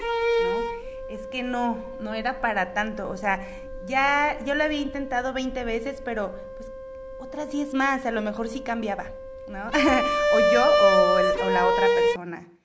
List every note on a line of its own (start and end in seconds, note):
0.00 0.81 A#4
0.81 9.72 C5
9.72 11.34 D5
11.37 12.16 A#4